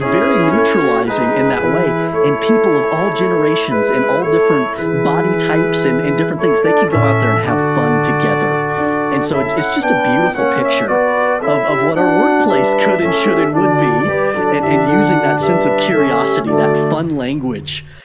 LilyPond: <<
  \new Staff \with { instrumentName = "trumpet" } { \time 4/4 \tempo 4 = 113 gis'4 cis''4 b'2 | cis''2. b'4 | cis''4 b'2. | cis''8 d''8 e''4 d''2~ |
d''4. e''8 fis''8 g''4 fis''8 | e''8 d''4 e''4 fis''4 e''8~ | e''4. d''2 e''8 | fis''4 e''2 d''4 | }
  \new Staff \with { instrumentName = "horn" } { \time 4/4 e'4. fis'8 gis'2 | a'2. b'4 | a'4 gis'2. | a'1~ |
a'2~ a'8 b'4 cis''8~ | cis''8 b'4 a'8 g'8 fis'4 b'8~ | b'8 a'8 g'8 fis'4 b'8 a'8 g'8 | a'8 fis'8 b'4 a'8 g'8 fis'4 | }
  \new Staff \with { instrumentName = "trombone" } { \time 4/4 cis'2 dis'4 e'4~ | e'1~ | e'1~ | e'8 d'8 cis'4 fis'2~ |
fis'4. e'4 d'4 cis'8~ | cis'8 fis'4 e'4 d'4.~ | d'8 cis'4 d'4 g'8 d'4~ | d'2 cis'4 a4 | }
  \new Staff \with { instrumentName = "tuba" } { \time 4/4 cis'8 b8 a4 gis4 e4 | a2. gis4 | a4 e2. | a4 a,4 d2~ |
d8 d'4 cis'4 b4 ais8~ | ais8 b4 cis'4 d'4 g8~ | g8 a4 d4 g8 fis8 e8 | d4 g4 a4 d4 | }
>>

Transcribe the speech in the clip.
very neutralizing in that way. And people of all generations and all different body types and, and different things, they can go out there and have fun together. And so it's just a beautiful picture of, of what our workplace could and should and would be and, and using that sense of curiosity, that fun language